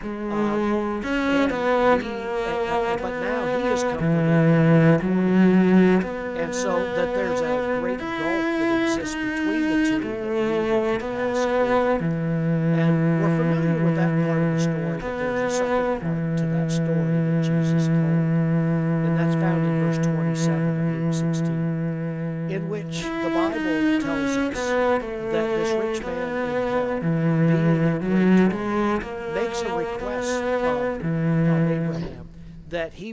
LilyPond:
\new Staff \with { instrumentName = "cello" } { \time 4/4 \tempo 4 = 60 gis4 cis'8 b8 ais4 b4 | e4 fis4 b2 | e'4 dis'4 a4 b4 | e2. b4 |
e1~ | e2. e'8 dis'8 | cis'8 b8 a4 b4 e4 | fis8 gis8 ais4 b4 e4 | }